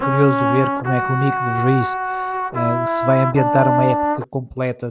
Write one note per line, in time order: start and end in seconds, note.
0.00 0.84 C#4
0.84 2.53 F#4
2.54 3.35 E4
3.35 4.19 D4